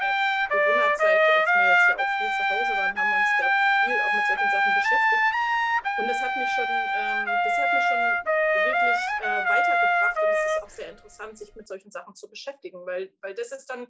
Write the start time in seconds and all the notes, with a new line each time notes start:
0.00 G5
0.49 D5
0.99 D#5
1.46 F5
1.97 G5
2.95 G#5
3.42 G5
3.88 G#5
4.37 G5
4.84 A5
5.32 A#5
5.84 G5
7.26 F5
8.25 D#5
8.72 F5
8.97 F#5
9.07 G#5
9.22 F#5
9.45 F5
10.15 D#5